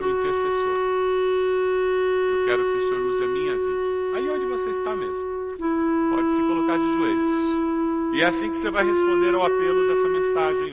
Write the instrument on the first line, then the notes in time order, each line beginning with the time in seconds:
clarinet
0.00 F#4
5.59 E4
8.78 F4
9.40 F#4